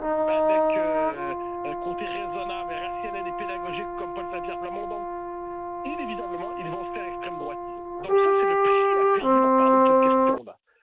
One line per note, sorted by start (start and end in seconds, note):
0.00 1.14 D#4
1.14 8.06 F4
8.08 9.21 G4
9.21 10.36 C4